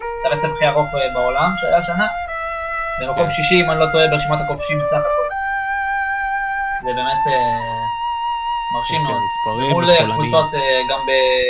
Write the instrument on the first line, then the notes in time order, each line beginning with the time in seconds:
flute
0.00 A#4
0.76 F5
2.27 E5
3.05 F5
4.57 D5
5.29 G5
6.83 A5
7.58 A#5